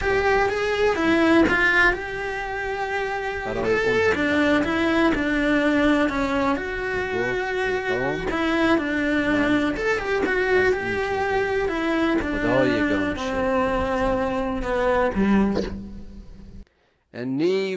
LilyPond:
\new Staff \with { instrumentName = "cello" } { \time 4/4 \tempo 4 = 123 g'4 gis'4 e'4 f'4 | g'2.~ g'8 a'8~ | a'8 d'4 e'4 d'4.~ | d'8 cis'4 fis'2~ fis'8~ |
fis'4 e'4 d'2 | a'8 g'8 fis'4 g'2 | e'4 d'2 c'4~ | c'2 b4 g4 | }